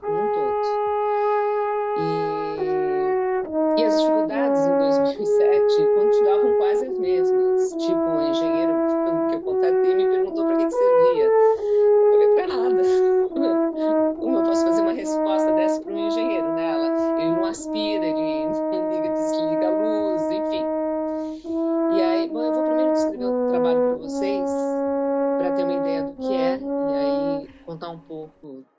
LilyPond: \new Staff \with { instrumentName = "horn" } { \time 4/4 \tempo 4 = 70 gis'2. fis'4 | dis'4 cis'4 gis'2 | fis'4 e'2 fis'4 | e'8 b'8 a'8 gis'4 fis'4 e'8 |
dis'8 e'4 dis'4 e'4.~ | e'8 dis'2.~ dis'8~ | dis'4 e'4 dis'4 b4 | cis'2~ cis'8 c'8 cis'4 | }